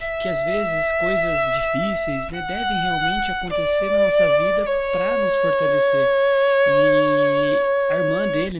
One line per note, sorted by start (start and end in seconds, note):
0.00 2.32 E5
2.32 3.49 F#5
3.50 4.66 D5
4.66 8.48 C#5